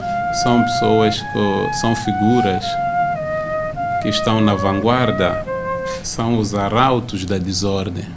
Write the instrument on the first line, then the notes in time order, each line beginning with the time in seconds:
flute
0.00 F5
1.17 G#5
2.02 F#5
2.61 F5
3.15 D#5
3.75 F5
4.01 D#5
4.27 C#5
4.87 D#5
5.45 C5